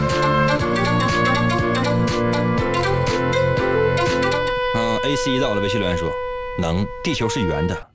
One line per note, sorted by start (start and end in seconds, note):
0.00 0.59 C5
0.59 1.79 C#5
1.81 7.19 B4
7.19 7.79 A#4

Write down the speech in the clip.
嗯，A C 到了微信留言说：“能，地球是圆的，